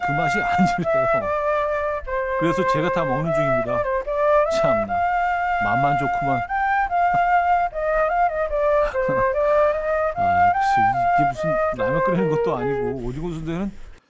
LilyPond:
\new Staff \with { instrumentName = "flute" } { \time 4/4 \tempo 4 = 148 f''2 e''4 d''4~ | d''4 c''2. | e''4 d''8 c''8 d''4 e''4 | f''1 |
g''4 f''2 dis''4 | f''8 dis''8 d''4 c''4 d''4 | dis''4 f''4 g''4 f''4 | dis''4 c''4 ais'4 gis'4 | }